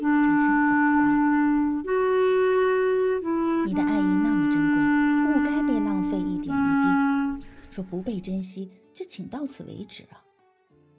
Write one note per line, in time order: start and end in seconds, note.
0.00 1.84 D4
1.84 3.21 F#4
3.21 3.67 E4
3.71 6.45 D4
6.45 7.37 C#4